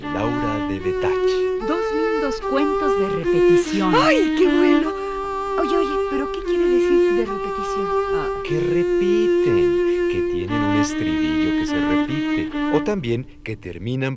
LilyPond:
\new Staff \with { instrumentName = "viola" } { \time 4/4 \tempo 4 = 149 d'2 fis'2 | a'2 g'2 | f'4 dis'2 d'4 | g'1 |
f'2 g'2~ | g'4 f'2.~ | f'2 d'4 dis'4~ | dis'4 d'4 dis'4 d'4 | }